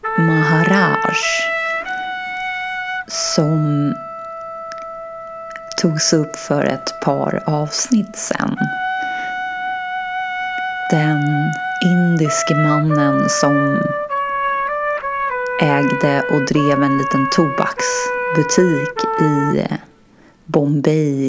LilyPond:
\new Staff \with { instrumentName = "trumpet" } { \time 4/4 \tempo 4 = 98 a'2 e''4 fis''4~ | fis''4 e''2.~ | e''1~ | e''2 fis''2~ |
fis''1 | e''4 d''2 cis''4 | d''8 cis''8 b'2 cis''4~ | cis''4 b'2 a'4 | }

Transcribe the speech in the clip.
Maharaj som togs upp för ett par avsnitt sen. Den indiske mannen som ägde och drev en liten tobaksbutik i Bombay,